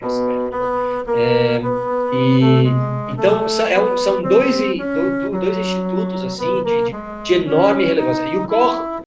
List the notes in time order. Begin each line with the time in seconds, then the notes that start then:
0.01 B2
0.51 B3
1.06 A#3
1.62 B3
2.40 A3
2.63 G#3
3.16 A3
3.72 B3
4.22 C4
4.77 C#4
5.31 F#3
6.37 B3
6.64 A#3
6.91 G#3
7.44 C#4
7.96 D#4
8.48 E4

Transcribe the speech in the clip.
esse mérito. Né? É, e então é são dois, dois institutos assim de, de, de enorme relevância. E o Cor